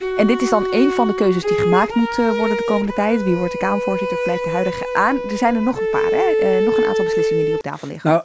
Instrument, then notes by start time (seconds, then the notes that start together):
violin
0.00 F#4
1.42 G#4
1.89 A#4
2.87 B4
5.73 A4